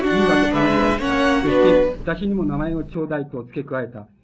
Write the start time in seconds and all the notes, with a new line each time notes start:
0.00 D4 F#4
0.06 F#5
0.51 G#3 B4 E5
0.99 A#3 C#4 C#5 F#5
1.41 B3 D4 F#4
1.48 B4